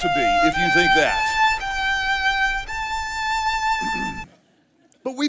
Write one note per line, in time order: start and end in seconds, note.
0.00 0.53 F5
0.53 1.05 G5
1.05 1.58 A5
1.60 2.66 G5
2.67 4.24 A5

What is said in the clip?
to be if you think that. We